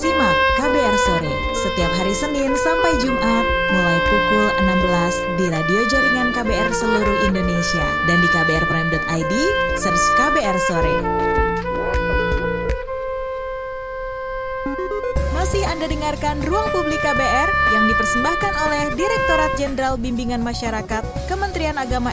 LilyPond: \new Staff \with { instrumentName = "oboe" } { \time 4/4 \tempo 4 = 98 c''4 b'4 c''2 | b'4 c''2.~ | c''4 d''4. c''8 ais'8 c''8 | d''2. c''4 |
d''4 c''8 b'8 a'4 b'4~ | b'4 c''2.~ | c''2. d''4~ | d''2. c''4 | }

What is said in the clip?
Simak KBR Sore setiap hari Senin sampai Jumat mulai pukul 16 di radio jaringan KBR seluruh Indonesia dan di kbrprime.id search KBR Sore. Masih Anda dengarkan Ruang Publik KBR yang dipersembahkan oleh Direktorat Jenderal Bimbingan Masyarakat Kementerian Agama